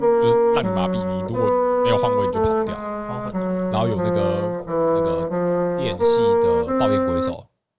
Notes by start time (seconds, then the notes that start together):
0.00 A#3
0.61 F#3
1.32 B3
2.32 A3
2.65 G#3
3.32 F#3
3.95 F3
4.66 E3
5.29 F3
5.98 A#3
6.65 C4